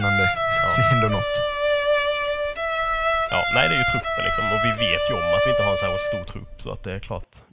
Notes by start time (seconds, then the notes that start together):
0.00 F5
0.35 E5
1.09 D5
2.55 E5
3.28 F5
4.03 E5
4.77 D5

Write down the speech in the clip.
Men det, Ja. det är ändå något. Ja, nej, det är ju truppen liksom. Och vi vet ju om att vi inte har en särskilt stor trupp. Så att det är klart,